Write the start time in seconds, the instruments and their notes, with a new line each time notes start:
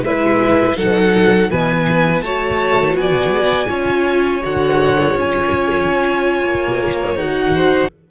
0.00 cello G#3, viola E4, violin B4 E5
0.76 cello F#3, viola D#4, violin A4 F#5
1.49 cello E3, viola B3, violin B4 G#5
2.21 cello A3, viola F#4, violin C#5 A5
2.94 cello B3, violin G#5
3.01 violin D5
3.68 cello C#4, viola F4, violin C#5
4.41 cello D3, viola F#4, violin F#5
4.98 viola F4
5.15 cello C#4, violin G#5
6.43 cello A#3
7.15 cello D#4, viola F#4, violin F#5
7.54 violin C5